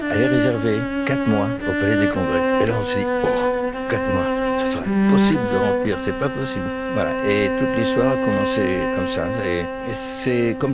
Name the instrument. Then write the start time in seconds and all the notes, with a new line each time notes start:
cello
0.00 D4
0.52 C#4
1.60 D4
2.14 C4
2.69 B3
3.74 C4
4.85 G3
5.33 B3
5.90 C4